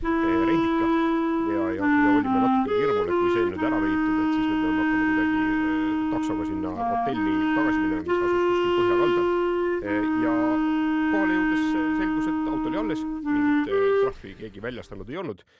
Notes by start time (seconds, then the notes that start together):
0.02 E4
1.78 D4
2.22 C4
2.66 G#4
3.07 F4
3.55 D#4
6.75 A#3
7.12 D#4
8.06 F4
9.83 D#4
13.22 D4
13.67 G4